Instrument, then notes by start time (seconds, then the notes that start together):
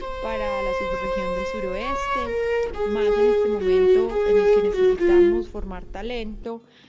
viola
0.00 C5
1.81 C#5
2.25 A#4
2.74 G#4
3.60 F#4
4.09 G#4
4.73 F#4
4.99 F4